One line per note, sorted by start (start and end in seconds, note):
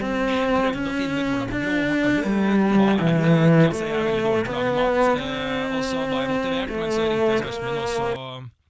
0.00 0.73 C4
0.73 1.47 C#4
1.51 2.24 D4
2.24 2.98 G3
2.99 3.71 E3
3.71 4.45 A3
4.46 5.19 B3
5.19 6.67 C4
6.68 7.42 A3
7.42 8.16 A#3